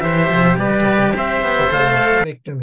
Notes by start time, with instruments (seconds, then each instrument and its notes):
0.00 cello E3 G4, oboe C5, trumpet E5
0.28 cello F3
0.57 cello G3, oboe B4, trumpet D5
1.15 cello C4, oboe C5, trumpet E5
1.42 cello B3
1.68 cello A3 A4, trumpet F5